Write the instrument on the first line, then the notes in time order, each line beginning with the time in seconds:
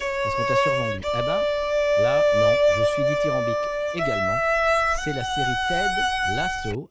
violin
0.00 C#5
1.02 D5
3.98 E5
4.97 F#5